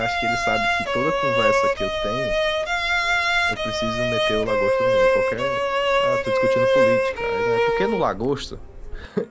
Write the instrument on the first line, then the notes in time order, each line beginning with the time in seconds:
violin
0.00 F5
0.85 C#5
1.76 D#5
2.65 F5
3.55 D#5
4.45 C5
5.38 C#5
6.24 C5
7.16 A#4